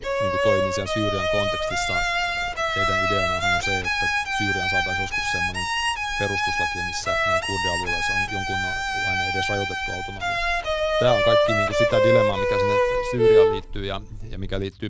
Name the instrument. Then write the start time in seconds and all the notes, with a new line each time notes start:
violin
0.03 C#5
0.85 D#5
1.69 F5
2.56 E5
3.40 F5
3.62 G5
3.84 G#5
4.25 G5
5.11 G#5
5.54 A#5
5.96 G#5
7.05 E5
7.42 A#5
7.86 G#5
8.28 G5
10.20 F5
10.64 D#5
11.06 D5
11.48 E5
11.71 D5
11.90 C5
12.33 B4
13.17 A4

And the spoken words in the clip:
niin kuin toimii siellä Syyrian kontekstissa. Heidän ideanahan on se, että Syyrian saataisiin joskus semmoinen perustuslaki, missä nämä kurdialueilla on jonkunlainen edes rajoitettu autonomia. Tämä on kaikki niin kuin sitä dilemmaa, mikä sinne Syyriaan liittyy ja, ja mikä liittyy